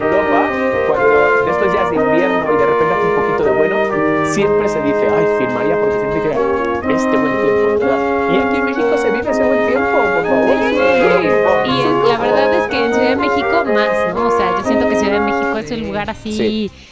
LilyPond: <<
  \new Staff \with { instrumentName = "trumpet" } { \time 4/4 \tempo 4 = 123 dis''2 f''4 d''4 | dis''4 d''2 dis''4 | d''4 c''2.~ | c''4 cis''4 dis''2 |
f''2 fis''4 dis''4 | f''4 gis''4 f''4 dis''4 | cis''4 gis''4 fis''4 f''4 | dis''4 cis''4 dis''4 f''4 | }
  \new Staff \with { instrumentName = "horn" } { \time 4/4 ais'4 c''2 ais'4~ | ais'8 a'8 ais'2.~ | ais'4 gis'2.~ | gis'4 g'8 f'8 dis'4 gis'4~ |
gis'2 ais'4 gis'4~ | gis'2~ gis'8 cis''8 c''4 | gis'4 c''4 ais'4 gis'8 ais'8 | c''4 ais'4 gis'2 | }
  \new Staff \with { instrumentName = "trombone" } { \time 4/4 g'2 f'2 | dis'4 f'2 dis'4 | g'4 dis'2.~ | dis'4 cis'4 c'2 |
cis'2. dis'4 | cis'4 dis'4 cis'8 gis'4 fis'8 | f'4 dis'4 cis'8 dis'8 f'8 g'8 | gis'4 f'4 dis'4 cis'4 | }
  \new Staff \with { instrumentName = "tuba" } { \time 4/4 dis'8 d'8 c'8 ais8 a4 ais4 | c'4 ais4 gis4 g4 | dis4 gis2.~ | gis4 ais4 c'4 gis4 |
cis'4 c'4 ais4 c'4 | cis'4 c'4 cis'8 f8 gis4 | cis4 gis4 ais8 c'8 cis'4 | gis4 ais4 c'4 cis'4 | }
>>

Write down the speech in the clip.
Europa, cuando de estos días de invierno y de repente hace un poquito de bueno, siempre se dice, ay, firmaría porque siempre dice este buen tiempo, de verdad. Y aquí en México se vive ese buen tiempo, por favor. Es un lujo. Y es un en- la verdad es que en Ciudad de México más, ¿no? O sea, yo siento que Ciudad de México es el lugar así Sí.